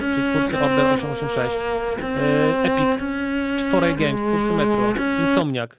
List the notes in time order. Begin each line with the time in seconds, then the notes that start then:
0.00 C#4
0.52 C4
0.98 A#3
2.01 C4
2.99 C#4
3.97 G#3
4.97 C#4